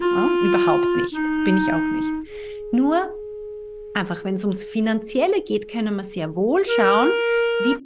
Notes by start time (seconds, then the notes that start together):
0.00 F4
1.11 D#4
2.22 G#4
6.66 A#4